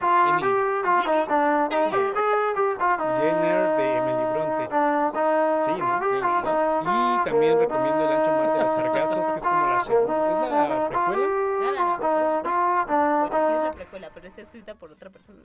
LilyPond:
\new Staff \with { instrumentName = "trombone" } { \time 4/4 \tempo 4 = 140 f'4 g'4 f'8 dis'8 d'4 | dis'8 g'8 gis'4 g'8 f'8 dis'4~ | dis'2. d'4 | dis'4. f'8 g'8 f'8 dis'4 |
f'4 ais4 dis'2~ | dis'2 f'4 ais8 dis'8~ | dis'8 d'8 dis'8 f'8 g'4. f'8 | dis'4 f'4 d'4 dis'4 | }